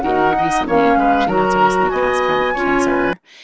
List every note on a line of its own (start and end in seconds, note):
0.00 0.66 D#4
0.00 0.33 F#4
0.00 0.35 A#4
0.00 0.62 F#5
0.37 0.66 D#4
0.37 0.67 D#5
0.66 0.96 A#3
0.66 1.28 C#4
0.66 0.98 C#5
0.66 1.27 F5
0.96 1.27 G#3
0.96 1.27 B4
1.27 1.89 F#3
1.27 2.53 F#4
1.27 1.90 A#4
1.27 1.89 A#5
1.89 2.55 B3
1.89 2.53 D#5
1.89 3.13 G#5
2.53 3.13 C#4
2.53 3.13 F4
2.53 2.84 C#5
2.87 3.13 B4